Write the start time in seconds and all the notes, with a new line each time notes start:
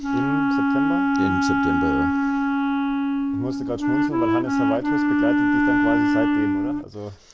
0.00 C#4
3.77 D4
4.09 E4
4.43 C#4
4.81 D4